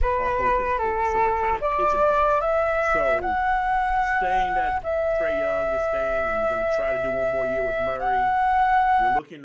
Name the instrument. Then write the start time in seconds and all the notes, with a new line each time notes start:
flute
0.01 B4
0.78 A4
1.60 D5
2.40 E5
3.21 F#5
4.83 E5
7.99 F#5